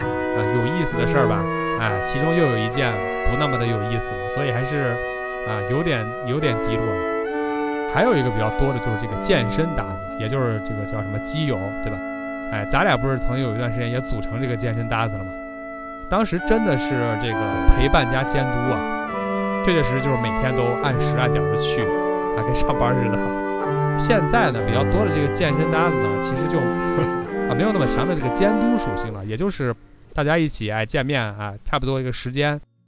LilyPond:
<<
  \new Staff \with { instrumentName = "trumpet" } { \time 4/4 \tempo 4 = 66 b'4. cis''8 dis''4 e''4 | dis''2. e''4 | fis''2 e''2~ | e''1~ |
e''2 fis''4 g''4 | fis''4 e''2 d''4~ | d''4 b'4 a'4 g'4 | c''4 a'4 g'4 f'4 | }
  \new Staff \with { instrumentName = "viola" } { \time 4/4 fis'4 gis'8 ais'8 b'4 cis''4 | b'2. a'4~ | a'4 b'2 a'4~ | a'1~ |
a'1 | d''2 cis''4 a'4~ | a'4. g'4 fis'8 d'4 | g'4 f'4 dis'4 d'4 | }
  \new Staff \with { instrumentName = "saxophone" } { \time 4/4 dis'4 e'4 fis'2~ | fis'2. e'4 | d'2. cis'4~ | cis'1~ |
cis'2 d'4 e'4 | d'4 b'4 a'8 g'8 fis'4 | d'2~ d'8. c'16 b4 | c'2 ais8 c'8 d'4 | }
  \new Staff \with { instrumentName = "double bass" } { \time 4/4 b4 e4 b4 ais4 | b2. cis'4 | d'4 b4 g4 a4~ | a1~ |
a2 d'4 cis'4 | b8 a8 g4 a4 d4 | fis4 g4 d4 g,4 | e4 f4 g8 a8 ais4 | }
>>